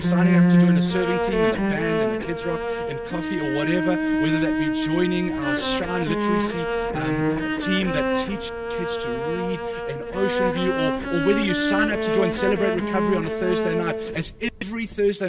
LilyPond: \new Staff \with { instrumentName = "cello" } { \time 4/4 \tempo 4 = 136 f2 ais4 a8 g8 | a4 ais2 dis'4~ | dis'1~ | dis'16 d'8 c'8 ais8 gis4 ais4 dis16~ |
dis8. dis'8 d'8 c'4 ais4~ ais16~ | ais2. b4 | c'4 cis'4 d'4 a4 | b8 a8 gis4 a2 | }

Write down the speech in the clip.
signing up to join a serving team in the band, in the kids' rock, in coffee, or whatever. Whether that be joining our Shine Literacy um, team that teach kids to read in Ocean View, or, or whether you sign up to join Celebrate Recovery on a Thursday night, as every Thursday